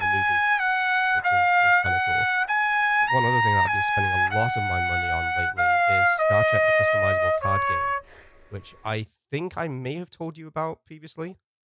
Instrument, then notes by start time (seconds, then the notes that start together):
trumpet
0.00 G#5
0.59 F#5
1.23 F5
1.83 F#5
2.47 G#5
3.08 A#5
3.67 G#5
4.30 F#5
5.56 F5
6.18 D#5
7.41 C#5